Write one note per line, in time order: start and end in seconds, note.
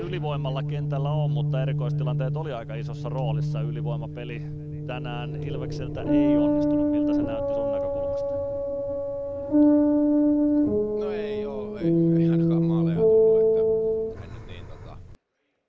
0.00 6.06 D3
6.06 7.21 D4
7.22 9.50 C#4
9.50 10.65 D4
10.66 11.80 G#3
11.80 12.95 E3
12.96 14.11 A3